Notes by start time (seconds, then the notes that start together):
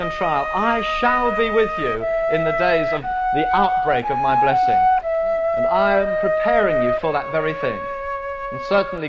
0.00 D#5
2.00 E5
3.00 F#5
4.02 G#5
4.50 F#5
5.01 E5
5.99 D#5
7.01 C#5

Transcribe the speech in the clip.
and trial, I shall be with you in the days of the outbreak of my blessing. And I am preparing you for that very thing. And certainly